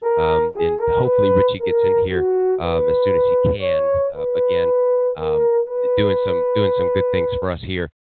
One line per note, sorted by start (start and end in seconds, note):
0.02 0.53 A#4
0.55 0.79 G#4
0.79 1.04 A#4
1.04 1.56 B4
1.59 2.09 A#4
2.09 2.61 F#4
2.61 3.59 B4
3.59 4.11 C#5
4.14 5.18 B4
5.18 5.66 A#4
5.66 7.47 B4